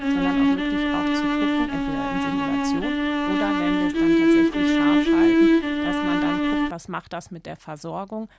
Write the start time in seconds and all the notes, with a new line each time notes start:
0.00 C#4
0.57 D4
1.68 C#4
2.81 D4
3.94 E4
4.53 D4
5.05 E4
5.61 D4